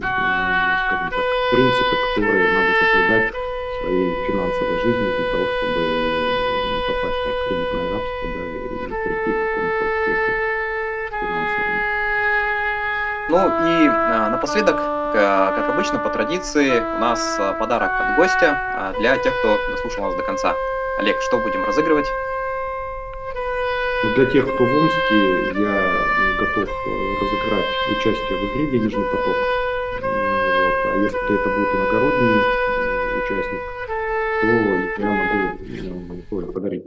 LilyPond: \new Staff \with { instrumentName = "oboe" } { \time 4/4 \tempo 4 = 54 fis'4 b'4 a'4 b'4~ | b'1 | a'2 gis'2 | e'4 d'2 e'4 |
fis'4 b'4 c''2~ | c''4 b'4 c''4 d''4 | c''2 b'4 c''4 | b'2~ b'8 a'4 gis'8 | }